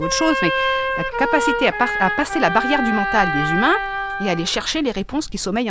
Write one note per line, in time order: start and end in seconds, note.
0.00 1.12 C5
1.12 1.69 A#4
1.70 2.27 G#4
2.27 4.54 G4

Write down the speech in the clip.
autre chose, mais la capacité à, passer la barrière du mental des humains et aller chercher les réponses qui sommeillent